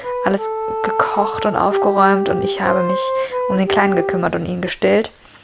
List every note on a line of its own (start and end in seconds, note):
0.00 0.33 B4
0.35 1.65 A4
1.65 2.62 G4
2.62 3.28 C5
3.28 3.61 B4
3.61 4.27 G4